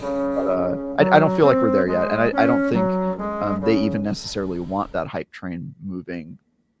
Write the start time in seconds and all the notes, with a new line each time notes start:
0.00 C#3
0.98 F#3
1.41 C4
1.87 G#3
2.31 C#4
2.73 F#3
3.17 G#3
3.59 C#3